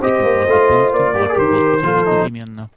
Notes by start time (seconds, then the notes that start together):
0.00 C4 G4 C5 D#5
0.23 A#3
0.46 A3 F4
0.92 A#3 D5
1.14 G4 A#4
1.29 G4 G#4
1.38 D#3 C5
1.82 F3 F4 A4
2.05 D#4